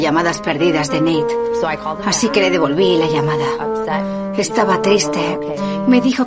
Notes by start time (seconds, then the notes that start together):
0.00 G#3
0.56 C#4
0.87 C4
1.11 A#3
1.66 G#3
2.24 C#4
2.78 A#3
3.59 A3
3.88 G3
4.48 A3
4.99 D3
5.56 G3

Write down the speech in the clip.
llamadas perdidas de Nate. Así que le devolví la llamada. Estaba triste. Me dijo